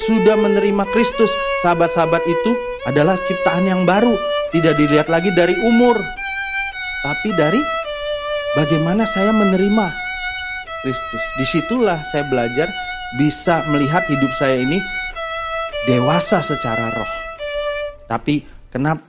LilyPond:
\new Staff \with { instrumentName = "violin" } { \time 4/4 \tempo 4 = 107 a'4. b'8 cis''4 b'4~ | b'4 cis''2 d''4 | e''4 fis''2 g''4 | fis''4 e''4 d''2 |
e''4 fis''2 e''4~ | e''4 fis''2. | e''2 fis''4 e''4 | d''4 e''2 d''4 | }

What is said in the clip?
sudah menerima Kristus, sahabat-sahabat itu adalah ciptaan yang baru tidak dilihat lagi dari umur, tapi dari bagaimana saya menerima Kristus. Di situlah saya belajar bisa melihat hidup saya ini dewasa secara roh. Tapi kenapa